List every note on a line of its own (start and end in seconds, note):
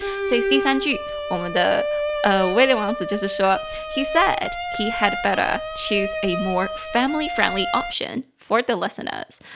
0.00 0.87 G4
0.89 3.52 D5
3.52 4.40 D#5
4.41 5.28 F5
5.28 7.05 D#5
7.07 7.93 F5